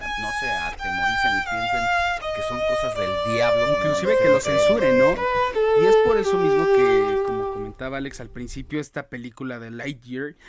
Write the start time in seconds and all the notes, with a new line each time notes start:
0.00 G#5
0.78 G5
1.45 F5
2.21 D#5
2.95 D5
4.04 C5
4.44 D5
4.78 C5
5.16 B4
5.54 A4
6.23 G4